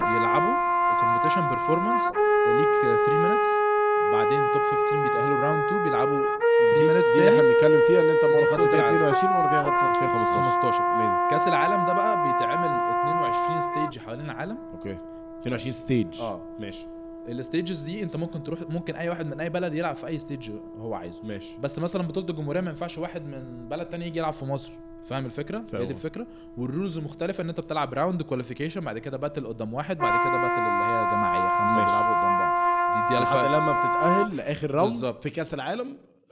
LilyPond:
\new Staff \with { instrumentName = "trombone" } { \time 4/4 \tempo 4 = 56 f'2 gis'2~ | gis'2 ais'2 | gis'8 fis'8 f'2.~ | f'4 e'2.~ |
e'1~ | e'1~ | e'1 | f'1 | }